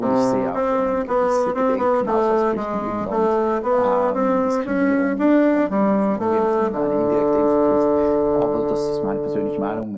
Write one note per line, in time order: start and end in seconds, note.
0.00 0.52 C3
0.53 1.05 C4
1.07 1.54 B3
1.54 1.77 C4
1.77 2.03 B3
2.05 2.55 A3
2.55 3.07 G#3
3.10 3.62 A3
3.62 4.13 B3
4.13 4.64 C4
4.64 5.16 C#4
5.18 5.69 D4
5.69 6.19 G3
6.19 6.70 A3
6.72 9.83 D3